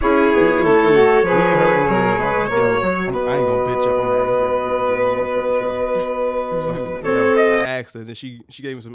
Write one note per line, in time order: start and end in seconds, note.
0.01 0.33 C#4
0.01 0.92 E4
0.01 0.63 G#4
0.01 3.13 C#5
0.33 0.63 B3
0.63 1.22 A3
0.63 1.25 A4
0.92 1.24 F#4
1.22 1.84 F3
1.22 2.49 G#4
1.22 1.88 B4
1.88 2.17 F#3
1.88 2.19 A#4
2.17 2.49 G#3
2.17 2.47 B4
2.47 2.81 A#3
2.47 7.64 F#4
2.47 3.10 C#5
2.82 3.11 F#3
3.11 7.02 B3
3.11 7.01 B4
3.11 7.04 D#5
7.01 7.65 C4
7.01 7.64 A4
7.01 7.35 C#5
7.36 7.65 D#5